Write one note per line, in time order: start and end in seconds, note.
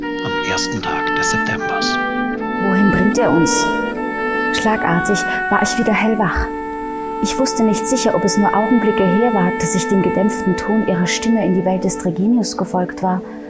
0.01 0.80 A#4
0.82 1.58 A4
1.58 2.37 G4
2.39 3.16 A4
3.16 3.95 A#4
3.95 4.73 A4
4.73 6.31 F#4
6.31 12.03 A4